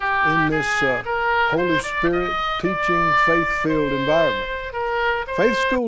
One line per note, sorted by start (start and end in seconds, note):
0.00 0.50 G4
0.50 1.03 G#4
1.05 1.57 A#4
1.57 1.83 C5
1.83 2.09 D5
2.12 2.63 D#5
2.63 3.68 D5
3.68 4.72 C5
4.72 5.25 A#4
5.27 5.78 C5